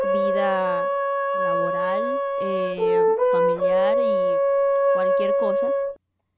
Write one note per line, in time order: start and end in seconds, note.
0.00 2.76 C#5
2.78 3.17 A4
3.17 3.57 B4
3.58 5.95 C#5